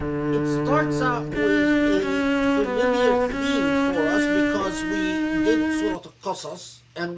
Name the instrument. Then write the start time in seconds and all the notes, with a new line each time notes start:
cello
0.00 D3
1.35 D4
2.02 C#4
2.64 B3
3.32 C#4
3.94 D4
4.63 D#4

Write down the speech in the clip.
it starts out with a familiar theme for us because we did Surah Al-Qasas and